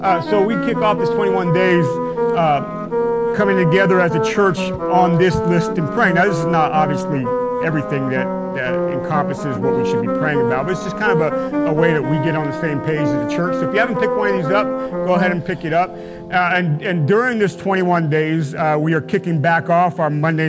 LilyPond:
\new Staff \with { instrumentName = "bassoon" } { \time 4/4 \tempo 4 = 125 e'8 dis'8 cis'8 b8 ais4 b4~ | b8 ais8 gis4 ais4 b4~ | b8 a8 gis8 fis8 e4 a4 | gis8 fis8 e4 fis4 b4 |
gis4 fis4 f4 fis8 gis8 | ais4 c'8 ais8 gis4 ais8 c'8 | d'8 ais8 dis'2 d'4 | c'4 b4 c'4 f8 g8 | }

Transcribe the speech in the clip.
Uh, so we kick off this 21 days uh, coming together as a church on this list and praying. Now, this is not obviously everything that that encompasses what we should be praying about, but it's just kind of a, a way that we get on the same page as the church. So if you haven't picked one of these up, go ahead and pick it up. Uh, and, and during this 21 days, uh, we are kicking back off our Monday